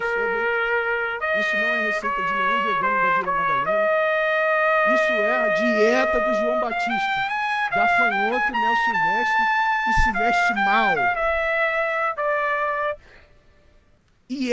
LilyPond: \new Staff \with { instrumentName = "trumpet" } { \time 4/4 \tempo 4 = 148 ais'2. dis''4~ | dis''4 cis''2 c''4 | cis''4 dis''2.~ | dis''1~ |
dis''8 f''8 g''4 gis''4 f''4 | g''8 gis''8 ais''4 a''2~ | a''4 f''4 g''4 f''8 e''8~ | e''2 d''2 | }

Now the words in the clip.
Subway, isso não é receita de nenhum vegano da Vila Madalena, isso é a dieta do João Batista, gafanhoto e mel silvestre, e se veste mal. E